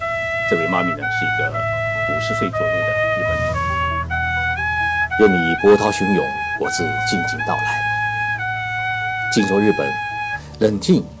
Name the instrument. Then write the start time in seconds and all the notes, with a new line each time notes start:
trumpet
0.00 E5
1.00 F#5
1.53 E5
2.52 D#5
3.53 C#5
4.09 F#5
4.56 G#5
5.10 F#5
5.58 G#5
6.63 F#5
7.38 G#5
8.38 F#5
9.37 G#5